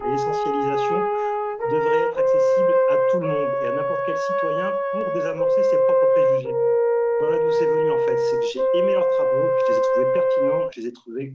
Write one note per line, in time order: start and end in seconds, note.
0.00 1.59 G#4
1.59 2.13 A#4
2.15 3.21 C5
3.21 5.36 C#5
5.37 6.44 C5
6.44 8.56 A#4
8.56 10.70 C5